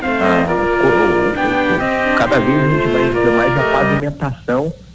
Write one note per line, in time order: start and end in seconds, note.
0.00 0.45 A3
0.00 0.44 C4
0.00 0.47 C5
0.00 0.24 F5
0.24 0.46 D#5
0.45 1.34 A#3
0.45 1.34 F4
0.45 1.36 A#4
0.45 1.36 D5
1.34 1.80 B3
1.34 1.78 D4
1.34 2.68 G4
1.34 1.79 G5
1.78 2.00 C4
1.78 2.25 C4
1.78 2.24 D#5
2.04 2.23 D4
2.23 2.70 C3
2.23 2.67 D#4
2.23 3.14 C5
2.68 3.12 A3
2.68 3.58 F4
2.68 3.12 C5
3.12 3.56 A#3
3.12 4.00 A#4
3.12 3.57 D5
3.57 3.79 A3
3.57 4.00 G4
3.57 4.00 D#5
3.80 4.00 G3